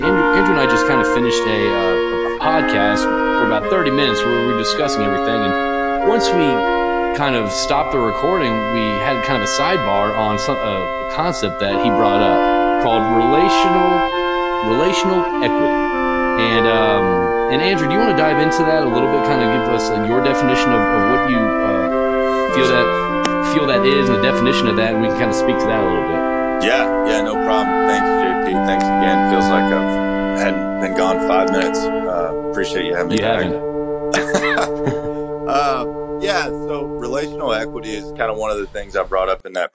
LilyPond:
<<
  \new Staff \with { instrumentName = "flute" } { \time 4/4 \tempo 4 = 50 ais'8 c''8 cis''4 dis''2 | f''2 e''2~ | e''4.~ e''16 f''4 g''4 a''16~ | a''4.~ a''16 g''2 f''16~ |
f''4.~ f''16 e''4 d''4~ d''16~ | d''8. c''4 e''4 fis''4 g''16~ | g''8. e''2 fis''4~ fis''16~ | fis''1 | }
  \new Staff \with { instrumentName = "oboe" } { \time 4/4 f'4 ais'4 gis'8 ais'8 c''4 | cis''4 ais'4 c''2~ | c''4.~ c''16 b'4 c''4~ c''16~ | c''8. d''2 g'4 c''16~ |
c''8. d''4. c''4. b'16~ | b'8. g'2 a'4 b'16~ | b'4.~ b'16 a'2~ a'16~ | a'1 | }
  \new Staff \with { instrumentName = "clarinet" } { \time 4/4 d'8 dis'8 f'4 dis'4 gis'4~ | gis'4 g'8 f'8 g'2~ | g'4.~ g'16 f'4 e'4 f'16~ | f'2~ f'8. e'4~ e'16~ |
e'8. d'4 e'8 g'8 a'8 d'8 g'16~ | g'16 f'8 e'4. d'8 c'4 d'16~ | d'4.~ d'16 cis'4 d'4~ d'16~ | d'1 | }
  \new Staff \with { instrumentName = "bassoon" } { \time 4/4 ais2 c'4 gis4 | cis'2 c'2~ | c'4.~ c'16 d'4 e'4 f'16~ | f'16 e'8 d'8 c'8 ais4 c'8 b8 a16~ |
a8. b4 c'4 f4 g16~ | g8. c4 c'8 b8 a4 g16~ | g4.~ g16 a4 d4~ d16~ | d1 | }
>>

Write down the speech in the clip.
Andrew, Andrew and I just kind of finished a, uh, a, a podcast for about 30 minutes where we were discussing everything. And once we kind of stopped the recording, we had kind of a sidebar on some, uh, a concept that he brought up called relational, relational equity. And um, and Andrew, do you want to dive into that a little bit? Kind of give us a, your definition of, of what you uh, feel that feel that is, and the definition of that, and we can kind of speak to that a little bit. Yeah, yeah, no problem. Thanks, JP. Thanks again. Feels like I've hadn't been gone five minutes. Uh, appreciate you having me. You back. haven't. um, yeah. So relational equity is kind of one of the things I brought up in that